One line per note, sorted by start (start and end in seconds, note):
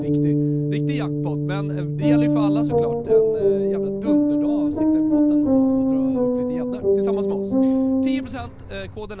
0.00 2.01 D3
2.01 2.69 D4
2.70 3.04 A#3
3.07 3.39 A3
3.39 4.04 G3
4.04 4.72 D4
4.76 5.10 D#4
5.10 5.44 D4
5.45 6.13 C4
6.13 6.82 B3
6.82 7.50 G3
7.50 8.18 C4